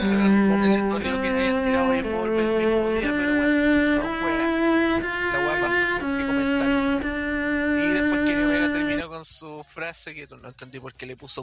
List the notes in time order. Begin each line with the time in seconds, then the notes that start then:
0.00 G3
1.03 C4
2.03 A3
3.02 D4
4.00 E4
5.01 F4
6.00 C#4
7.01 D4